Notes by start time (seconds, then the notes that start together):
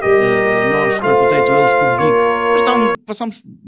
0.00 G3 G4 A#4 D#5
1.00 A3 F4 C5 F5
1.98 A#3 A#4 C#5